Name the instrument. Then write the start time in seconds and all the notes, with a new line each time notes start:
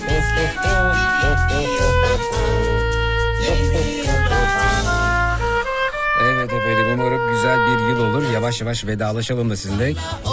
oboe
0.00 G#4
0.54 F#4
1.64 B4
2.17 A#4
4.05 G#4
4.30 G4
4.84 F4
5.39 A#4
5.64 C5
5.91 D5
6.47 C5
6.97 A#4